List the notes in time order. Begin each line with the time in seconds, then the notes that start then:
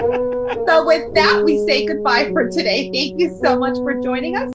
0.00 B3
0.55 A#3
1.13 G#3
2.27 F#3
3.40 B3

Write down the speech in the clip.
so with that, we say goodbye for today. Thank you so much for joining us.